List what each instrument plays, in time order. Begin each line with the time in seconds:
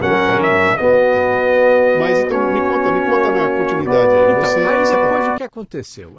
0.00 tuba F#3, trombone C#4, horn A#4, trumpet F#5
0.42 trumpet E5
0.77 trombone B3, tuba B3, horn F#4, trumpet D#5
2.30 trombone C#4, trumpet C#5
3.07 tuba A#3
3.84 trombone B3, tuba B3, trumpet D5
4.62 trombone F#4, horn B4